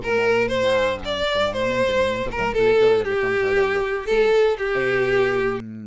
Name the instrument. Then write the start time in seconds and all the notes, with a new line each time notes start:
violin
0.03 A#4
0.47 C5
1.04 D5
1.52 C5
2.31 A#4
2.54 A4
3.04 G4
4.06 A4
4.58 G4